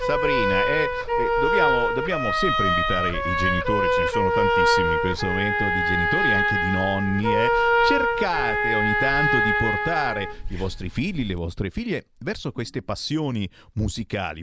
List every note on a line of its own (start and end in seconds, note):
0.00 1.03 B4
1.07 2.09 A#4
2.09 3.12 D#5
3.12 3.64 C#5
3.64 4.11 B4
4.11 5.15 A#4
5.18 7.23 G#4
7.23 8.26 A#4
8.31 10.38 G#4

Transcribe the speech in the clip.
Sabrina, eh, eh, dobbiamo, dobbiamo sempre invitare i genitori, ce ne sono tantissimi in questo momento, di genitori e anche di nonni. eh. Cercate ogni tanto di portare i vostri figli, le vostre figlie verso queste passioni musicali.